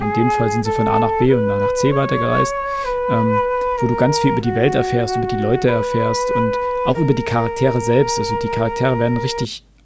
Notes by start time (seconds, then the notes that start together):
0.00 G#4
0.64 A4
1.28 B4
1.90 C#5
2.84 B4
3.77 A#4
4.41 F#4
5.66 B4
6.94 A#4